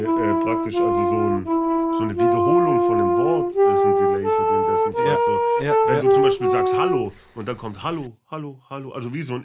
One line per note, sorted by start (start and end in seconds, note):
0.00 0.68 E4
0.68 1.39 F4
1.41 2.12 E4
2.12 3.52 F4
3.52 4.20 G4
4.20 4.91 A4
4.93 5.63 A#4
5.65 6.00 A4
6.00 6.35 G4
6.37 7.07 F#4